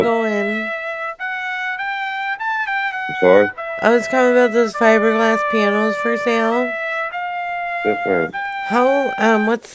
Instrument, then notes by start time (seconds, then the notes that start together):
trumpet
0.00 E5
1.19 F#5
1.78 G5
2.39 A5
2.66 G5
2.92 F#5
3.56 E5
4.73 D5
6.51 E5
7.12 F5
8.32 G5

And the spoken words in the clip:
it going? I'm sorry. I was calling about those fiberglass panels for sale. Yes, ma'am. How, um, what's